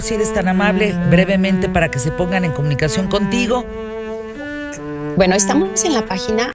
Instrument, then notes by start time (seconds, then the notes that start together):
cello
0.01 A3
0.43 F#3
0.87 F3
1.33 F#3
1.76 B3
2.83 A3
3.04 G3
3.50 A3
4.35 D4
4.76 D3
5.23 G3
5.66 A3
6.07 B3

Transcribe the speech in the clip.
si eres tan amable, brevemente para que se pongan en comunicación contigo. Bueno, estamos en la página